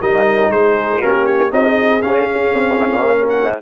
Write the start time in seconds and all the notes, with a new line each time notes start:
0.00 G3 D#4 A#4 D#5
0.49 G#3 G#4 C5
1.01 A#3 C#4 G4 A#4
1.26 C#5
1.50 C4 D#4 G#4 D#5
2.01 C#4 F5
2.53 C4
3.00 A#3 A#4
3.29 F#5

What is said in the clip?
mató. El sujeto fue detenido por la nueva la,